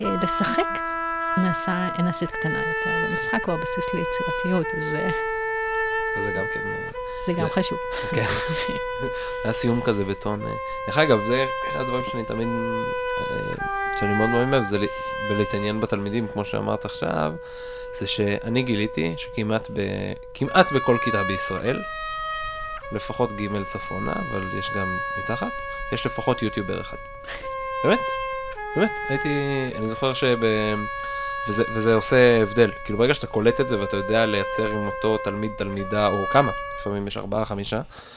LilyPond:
\new Staff \with { instrumentName = "oboe" } { \time 4/4 \tempo 4 = 52 e'2 a'4 b'4 | a'2 b'2~ | b'4 c''4.~ c''16 b'4 g'16~ | g'8. c''4 b'2~ b'16~ |
b'4.~ b'16 cis''4 dis''4 cis''16~ | cis''2.~ cis''8. c''16~ | c''8. gis'4 cis''2~ cis''16~ | cis''4 c''2 cis''4 | }